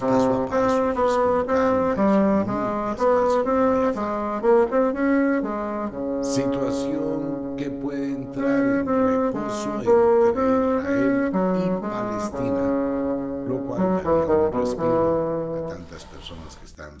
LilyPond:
\new Staff \with { instrumentName = "bassoon" } { \time 4/4 \tempo 4 = 122 c4 c'4 b4 c'4 | g4 gis4 b4 c'4 | gis4 ais8 c'8 cis'4 gis4 | cis1~ |
cis4 cis'4 c'4 gis4 | ais4 c'4 cis'4 fis4 | gis4 cis2. | fis8 e8 dis8 b,8 e2 | }